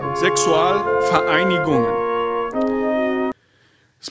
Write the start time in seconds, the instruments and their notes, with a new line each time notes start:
0.00 tuba C#3, trombone F4, horn G#4, trumpet C#5
0.83 tuba A3, horn C5, trumpet F5
1.67 tuba A#3, horn A#4, trumpet C#5
2.51 tuba C4, trombone D#4, horn G#4, trumpet D#5
2.94 horn F#4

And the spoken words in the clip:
Sexualvereinigungen. Das